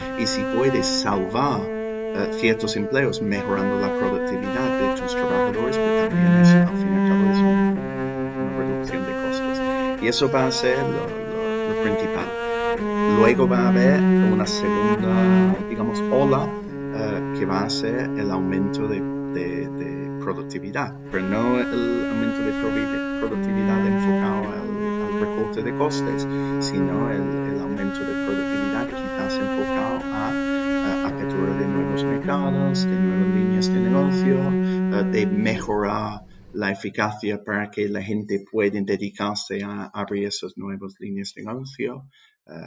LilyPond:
\new Staff \with { instrumentName = "cello" } { \time 4/4 \tempo 4 = 54 c'4 a2 b4 | c'8 b8 a8 f8 g4 c4 | c'4 ais4 a4 ais8 gis8 | fis4 gis8 fis8 gis4 cis4~ |
cis2. cis'4~ | cis'4 g4 gis4 cis4~ | cis4 cis'4 c'4 cis'4 | cis4 fis2. | }